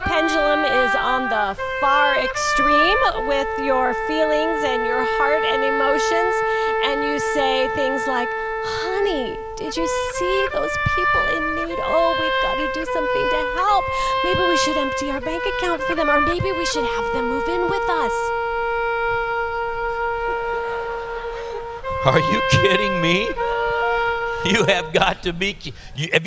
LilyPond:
\new Staff \with { instrumentName = "oboe" } { \time 4/4 \tempo 4 = 77 g'2 c''4 d''4 | a'1~ | a'1~ | a'8 b'8 c''8 d''4. c''4~ |
c''8 b'4 c''2 b'8~ | b'16 c''16 d''8 c''8 ais'2~ ais'8~ | ais'1 | c''2 ais'2 | }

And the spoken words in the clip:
pendulum is on the far extreme with your feelings and your heart and emotions, and you say things like, Honey, did you see those people in need? Oh, we've got to do something to help. Maybe we should empty our bank account for them, or maybe we should have them move in with us. Are you kidding me? You have got to be. Have